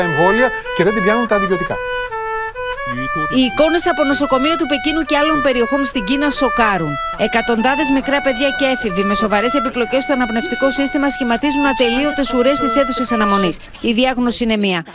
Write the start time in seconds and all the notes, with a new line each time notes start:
0.00 A4
0.64 B4
0.86 C#5
1.30 D5
1.49 C#5
1.69 B4
2.10 A4
2.55 B4
2.76 C#5
2.95 D5
3.41 G5
3.80 F#5
4.22 E5
4.62 F#5
5.06 D5
5.49 C#5
5.94 B4
6.35 D5
6.75 E5
7.17 F#5
7.58 A5
8.02 F#5
8.88 D5
9.29 E5
9.73 F#5
11.42 A5
11.82 G5
12.02 F#5
12.24 E5
13.08 D5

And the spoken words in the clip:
εμβόλια και δεν την πιάνουν τα αντιβιωτικά. Οι εικόνες από νοσοκομεία του Πεκίνου και άλλων περιοχών στην Κίνα σοκάρουν. Εκατοντάδες μικρά παιδιά και έφηβοι με σοβαρές επιπλοκές στο αναπνευστικό σύστημα σχηματίζουν ατελείωτες ουρές τη αίθουσα αναμονής. Η διάγνωση είναι μία.